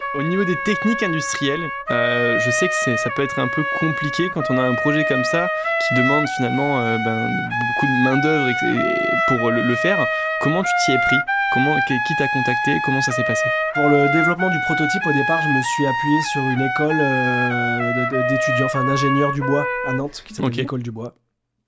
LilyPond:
\new Staff \with { instrumentName = "trumpet" } { \time 4/4 \tempo 4 = 96 cis''2. dis''4~ | dis''4 cis''2 dis''4~ | dis''4 e''4 fis''2 | gis''4 fis''4 e''4 dis''4~ |
dis''4 f''4 g''4 gis''4~ | gis''4 dis''4 f''4 fis''4 | gis''4 ais''4 gis''8 fis''8 gis''4 | fis''8 e''8 dis''4 cis''4 b'4 | }